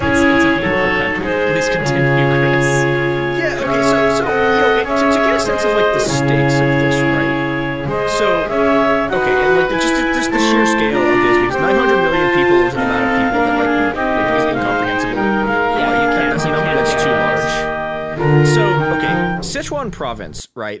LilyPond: <<
  \new Staff \with { instrumentName = "clarinet" } { \time 4/4 \tempo 4 = 99 cis''2 c''4 cis''4~ | cis''2 e''4 fis''4 | e''4 dis''4 cis''2~ | cis''4 dis''4 e''4 fis''4 |
gis''4 a''4 ais''4 g''4 | a''4 f''2 dis''4 | f''8 g''16 gis''16 g''8 f''4. dis''4~ | dis''2 ais''4 g''4 | }
  \new Staff \with { instrumentName = "oboe" } { \time 4/4 gis'4 a'4 gis'2~ | gis'2 cis''4 dis''4 | cis''4 c''4 gis'2~ | gis'4 c''4 cis''4 b'4~ |
b'4 c''4 d''4 c''4~ | c''4 a'4 ais'8 gis'8 g'4 | c''4 ais'4. gis'8 g'4~ | g'2 ais'2 | }
  \new Staff \with { instrumentName = "viola" } { \time 4/4 e'4 dis'2 f'4~ | f'2 gis'4 a'4 | gis'4.~ gis'16 fis'16 e'2~ | e'4 gis'2 fis'4 |
e'2 f'4 g'4 | f'4 c'4 d'4 dis'4~ | dis'2 d'4 ais4~ | ais2 f'4 dis'4 | }
  \new Staff \with { instrumentName = "double bass" } { \time 4/4 cis'4 fis4 gis4 cis4~ | cis2 cis'4 c'4 | cis'4 gis4 cis2~ | cis4 gis4 cis'4 dis'4 |
e'4 a4 d'4 c'4 | f'4 dis'4 ais4 c'8 ais8 | gis4 g8 gis8 ais4 dis4~ | dis2 d4 dis8 f8 | }
>>